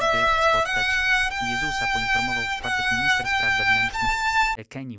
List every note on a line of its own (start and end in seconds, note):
0.00 0.65 E5
0.65 1.30 F#5
1.30 2.60 G5
2.63 3.24 F#5
3.24 3.89 G5
3.93 4.55 A5